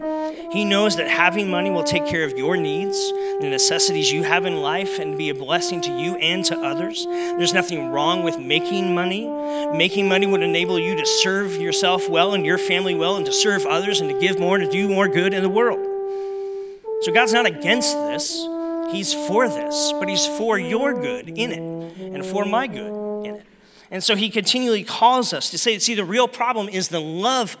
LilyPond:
\new Staff \with { instrumentName = "horn" } { \time 4/4 \tempo 4 = 82 dis'8 e'4. d'4 g'4~ | g'2.~ g'8 f'8~ | f'8 e'4 f'4 e'4 f'8~ | f'8 d'4 g'4 a'4 g'8~ |
g'1~ | g'2. a'4 | d'4 e'4 d'2 | b4 e4 fis4 gis4 | }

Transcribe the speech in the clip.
He knows that having money will take care of your needs, the necessities you have in life, and be a blessing to you and to others. There's nothing wrong with making money. Making money would enable you to serve yourself well and your family well, and to serve others, and to give more, and to do more good in the world. So God's not against this, He's for this, but He's for your good in it, and for my good in it. And so he continually calls us to say, see, the real problem is the love